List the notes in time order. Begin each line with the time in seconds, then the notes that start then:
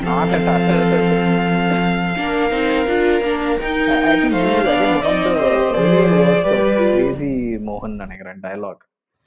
0.00 F3 C4 A4 F5
2.16 A#3 D4 A#4
2.50 C4 D#4
2.86 D4 F4
3.21 A#3 D4
3.59 D#4 G5
4.31 A3 C5 F5
4.64 B3 D4 D5
5.01 C4 D#4 D#5
5.37 G4 C5
5.72 F3 G#4 D5
6.43 G3 G4 B4
6.77 F4